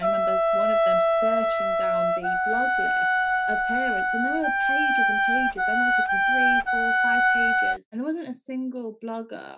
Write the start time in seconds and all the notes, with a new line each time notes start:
0.00 E5
2.21 F#5
4.41 G5
5.56 F#5
6.06 G5
6.65 F#5